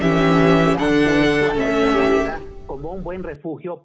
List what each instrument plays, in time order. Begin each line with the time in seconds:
0.00 cello E3, viola C#4, violin G4 E5
0.78 cello D3, viola D4, violin A4 F#5
1.54 cello A3, viola C#4, violin E5
1.91 violin G4